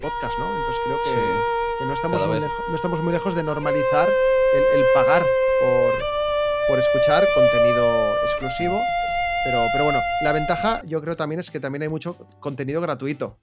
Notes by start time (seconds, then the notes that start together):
0.03 A#4
3.63 C5
5.99 D5
8.41 F5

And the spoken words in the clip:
podcast, ¿no? Entonces creo que, Sí. que no, estamos muy lejo- no estamos muy lejos de normalizar el, el pagar por, por escuchar contenido exclusivo. Pero, pero bueno, la ventaja yo creo también es que también hay mucho contenido gratuito.